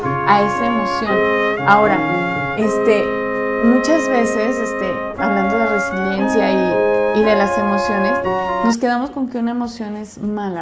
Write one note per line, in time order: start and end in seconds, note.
0.00 0.55 C#3
0.00 1.04 F4
0.00 6.67 G#4
0.00 1.05 C#5
0.55 1.06 C#4
1.05 1.58 G#3
1.05 1.56 C4
1.05 1.57 D#5
1.56 1.83 C#3
1.56 2.59 C#4
1.56 2.59 F5
1.83 2.08 D#3
2.08 2.33 F3
2.34 2.59 C#3
2.59 5.16 G#3
2.59 5.14 C4
2.59 5.17 D#5
5.14 6.17 C#4
5.14 6.16 C#4
5.14 5.91 F5
5.91 6.16 F#5
6.16 6.68 C4
6.16 7.23 D#4
6.16 8.24 G#5
6.68 7.20 G#3
6.68 7.19 C5
7.20 8.22 C#4
7.20 8.24 F4
7.20 8.73 C#5
8.23 8.73 F#3
8.23 8.47 F#4
8.23 8.73 A#5
8.47 8.73 F4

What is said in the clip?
a esa emoción? Ahora, este, muchas veces, este, hablando de resiliencia y, de las emociones, nos quedamos con que una emoción es mala.